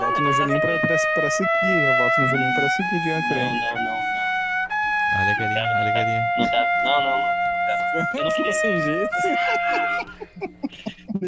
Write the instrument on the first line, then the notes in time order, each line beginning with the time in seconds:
trumpet
0.00 C#5
0.49 D#5
1.41 E5
2.34 F#5
2.80 G#5
3.75 F#5
4.69 G#5
5.38 F#5
5.63 F5
8.18 D#5
9.11 F5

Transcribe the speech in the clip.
lá, voto né? no Juninho pra, pra, pra seguir. Eu voto no Juninho pra seguir de âncora, Não, não, não, não, não. não. Olha a Não carinha, quero, olha a não carinha. Não quero. Não, não, não. Não quero. Eu não queria. Sem jeito. No